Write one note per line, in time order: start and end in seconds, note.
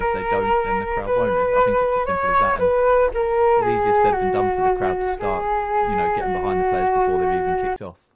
0.00 1.03 A#4
1.06 2.05 B4
2.05 2.57 C#5
2.58 3.10 B4
3.14 3.62 A#4
3.62 4.12 G#4
4.12 5.16 F#4
5.19 6.20 G#4
6.20 7.75 F#4